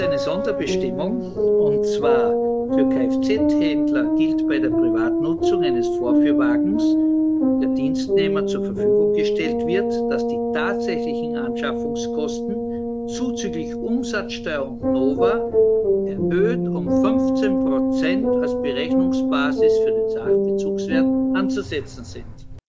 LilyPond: \new Staff \with { instrumentName = "tuba" } { \time 4/4 \tempo 4 = 89 cis'4 fis4 gis4 ais4 | c'4 d'4 dis'4 e'4 | f'4 d'4 dis'4 c'4 | g4 gis4 ais2~ |
ais1~ | ais2 c'8 ais8 a8 g8 | f4 c'2 b4 | c'4 a4 g4 c'4 | }